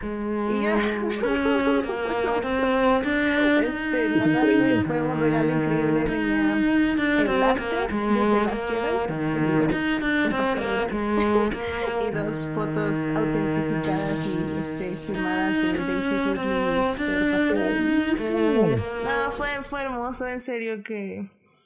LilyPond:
\new Staff \with { instrumentName = "cello" } { \time 4/4 \tempo 4 = 99 gis2 cis'4 ais4 | c'4 d'4 dis'2 | dis2 dis'4. d'8 | c'8 ais8 gis4 ais4 dis4 |
dis'8 d'8 c'8 ais8 gis4 ais4 | dis1~ | dis4 dis'4 cis'4 c'4 | d'4 dis'4 a4 ais4 | }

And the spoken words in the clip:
Y ya, fue hermoso. Este, la verdad fue, fue, un regalo increíble, venía el arte de The Last Jedi, el libro en pastadura y dos fotos autentificadas y este firmadas de Daisy Ridley y Pedro Pascal. No, fue, fue hermoso, en serio que